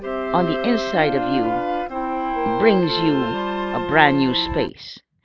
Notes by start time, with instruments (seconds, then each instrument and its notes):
0.00 bassoon C4, clarinet G4, oboe C5, flute E5
0.91 bassoon D4, clarinet F4, flute F5
1.42 oboe B4
1.87 bassoon C4, clarinet E4, oboe C5, flute G5
2.34 bassoon A#3
2.80 bassoon A3, clarinet F4, flute A5
3.31 bassoon G3
3.76 bassoon F3
4.24 clarinet E4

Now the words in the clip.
on the inside of you brings you a brand new space.